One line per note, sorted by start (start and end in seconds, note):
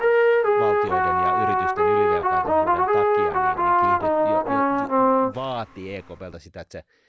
0.00 0.43 A#4
0.43 0.88 G#4
0.90 1.76 F#4
1.76 2.21 G#4
2.22 2.44 F#4
2.47 2.66 D#4
2.66 2.78 F4
2.78 2.87 F#4
2.87 3.32 G#4
3.34 3.56 F#4
3.56 4.01 F4
4.01 4.45 D#4
4.46 4.88 C#4
4.88 5.32 C4